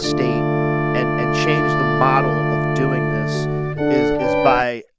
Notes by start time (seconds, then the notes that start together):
0.00 D3 A3 F4 D5
3.31 F#4
3.76 D4 A4 F#5
4.18 C#4 B4 G5
4.42 B3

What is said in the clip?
state and and change the model of doing this is is by